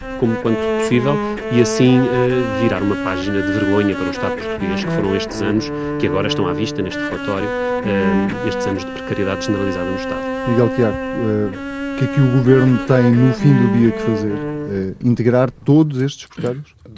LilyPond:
\new Staff \with { instrumentName = "cello" } { \time 4/4 \tempo 4 = 130 c'8 b8 a4 gis4 a4 | b4 c'4 cis'4 d'4~ | d'8 cis'8 b8 a8 g8 e8 a8 a,8 | d2. d'8 cis'8 |
b4 g4 b4 c'4~ | c'1~ | c'4 cis'2 d'8 cis'8 | b8 a8 g4 a4 d4 | }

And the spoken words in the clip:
como quanto possível e assim uh, virar uma página de vergonha para o Estado português, que foram estes anos que agora estão à vista neste relatório, uh, estes anos de precariedade generalizada no Estado. Miguel Tiago, uh, o que é que o Governo tem no fim do dia que fazer? Uh, integrar todos estes precários?